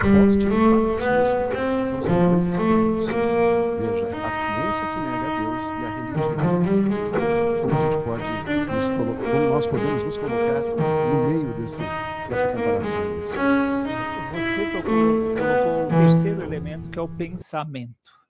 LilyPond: \new Staff \with { instrumentName = "double bass" } { \time 4/4 \tempo 4 = 117 g4 a4 b4 c'4 | f4 a4 ais2 | dis'1 | dis8 f8 g8 gis8 ais4 dis4 |
dis'8 d'8 c'4 ais4 gis4 | ais4 dis2 dis'4 | b8 ais8 gis4 cis'4 dis'4 | e'4 a4 b4 e4 | }